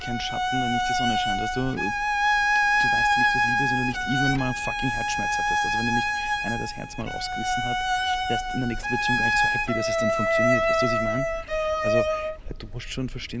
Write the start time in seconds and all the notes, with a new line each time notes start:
0.00 F#5
1.76 G#5
3.93 F#5
4.38 G#5
7.06 F#5
8.82 G#5
9.67 E5
11.47 D#5